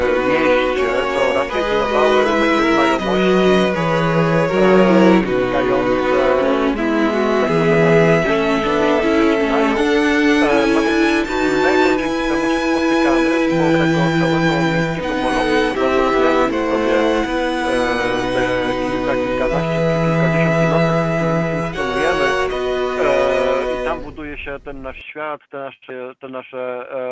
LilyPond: <<
  \new Staff \with { instrumentName = "violin" } { \time 4/4 \tempo 4 = 80 b'4 cis''4 dis''4 e''4 | dis''4 cis''2 b'4~ | b'4 e''2.~ | e''4 fis''4 gis''4 a''4 |
gis''2 g''2 | fis''4 e''4 fis''2~ | fis''2 e''2~ | e''4 fis''4 dis''2 | }
  \new Staff \with { instrumentName = "violin" } { \time 4/4 fis'2 b'4. ais'8 | b'2 ais'4 fis'4~ | fis'4 e'8 fis'8 gis'4 a'4~ | a'2. b'4~ |
b'1~ | b'8 a'8 g'4 c''4 b'4~ | b'1~ | b'4 cis''4 b'2 | }
  \new Staff \with { instrumentName = "viola" } { \time 4/4 dis'4 cis'4 gis'8 fis'8 e'4 | fis'4 gis'4 fis'8 e'8 dis'4~ | dis'8 cis'8 b2 cis'8 d'8 | e'8 cis'8 d'4 e'4 fis'4 |
e'1 | dis'4 e'2. | dis'2 gis'2~ | gis'4 fis'2. | }
  \new Staff \with { instrumentName = "cello" } { \time 4/4 b4 ais4 gis2 | fis4 e4 fis4 b,4 | b8 a8 gis4 e4 a8 b8 | cis'8 a8 d'4 cis'8 d'8 dis'4 |
e'2 e2 | b4 c'8 b8 a4 b4 | b,2 e2~ | e4 ais4 b2 | }
>>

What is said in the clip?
mieście, to raczej dominowały takie znajomości wynikające z tego, że nasze ścieżki się gdzieś tam przecinają, E, mamy coś wspólnego, dzięki temu się spotykamy, bo tego całego miejskiego molochu trzeba wyodrębnić sobie e, te kilka, kilkanaście czy kilkadziesiąt jednostek, z którymi funkcjonujemy. e, i tam buduje się ten nasz świat, te nasze, te nasze